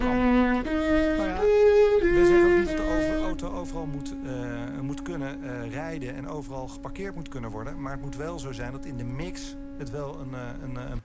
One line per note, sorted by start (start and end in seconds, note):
0.00 0.64 B3
0.64 1.31 D#4
1.37 2.01 G#4
2.01 2.66 F4
2.66 3.32 D#4
3.32 10.98 C#4